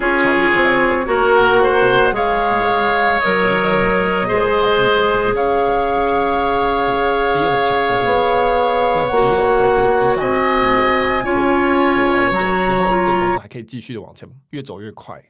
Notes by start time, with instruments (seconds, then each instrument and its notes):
0.00 bassoon C#4, clarinet F4, oboe G#4, flute C#5
0.55 bassoon C4
1.05 bassoon A#3, clarinet F#4, oboe A#4
1.34 flute F#5
1.63 oboe C5
2.12 bassoon G#3, clarinet G#4, oboe C#5, flute F5
3.19 bassoon F#3, clarinet A#4, flute D#5
4.26 bassoon G#3, clarinet G#4, oboe C5
5.33 bassoon C#3, oboe C#5, flute F5
8.04 bassoon B3
9.06 bassoon A#3, flute F#5
9.12 clarinet F#4
10.17 bassoon C4, oboe D#5, flute G#5
11.23 bassoon C#4, clarinet F4, oboe C#5
12.31 bassoon F#3, clarinet F#4, flute A#5
12.88 clarinet F4